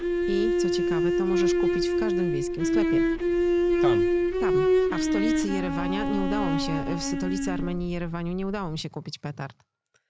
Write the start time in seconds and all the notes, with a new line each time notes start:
0.00 F4
2.58 E4
3.20 F4
4.32 F#4
4.90 D#4
5.47 C#4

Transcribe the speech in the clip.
I co ciekawe, to możesz kupić w każdym wiejskim sklepie. Tam. Tam. A w stolicy Jerewania nie udało mi się, w stolicy Armenii Jerewaniu nie udało mi się kupić petard.